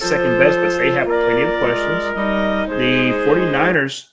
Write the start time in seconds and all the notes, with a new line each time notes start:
0.00 F3 F4 A4 C5
1.04 A#3 A#4 D5
1.61 G#3
2.14 G3 D#4 D#5
2.67 G#3 G#4 C5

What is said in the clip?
second best, but they have plenty of questions. The 49ers